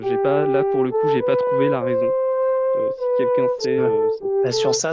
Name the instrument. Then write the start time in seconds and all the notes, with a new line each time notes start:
horn
0.01 G4
0.90 A4
1.19 B4
1.80 C5
2.98 B4
3.58 A4
4.21 G4
4.50 A4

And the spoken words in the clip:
j'ai pas, là pour le coup, j'ai pas trouvé la raison. si quelqu'un sait, ça... bah, sur ça,